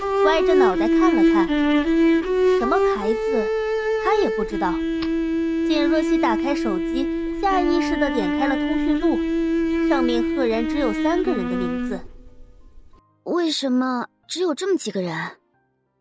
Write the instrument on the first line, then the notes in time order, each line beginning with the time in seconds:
viola
0.00 G4
0.35 F#4
0.74 E4
1.47 D4
1.84 E4
2.24 F#4
2.60 G4
3.00 A4
4.50 E4
7.49 D4
8.99 E4
10.51 D#4
11.24 B3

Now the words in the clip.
歪着脑袋看了看，什么牌子，他也不知道。简若曦打开手机，下意识的点开了通讯录，上面赫然只有三个人的名字。为什么只有这么几个人？